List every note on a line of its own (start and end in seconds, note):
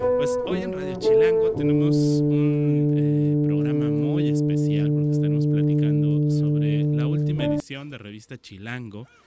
0.00 0.48 B3
0.48 1.00 F#3
1.02 1.54 A3
1.55 7.37 D3
7.38 7.60 D4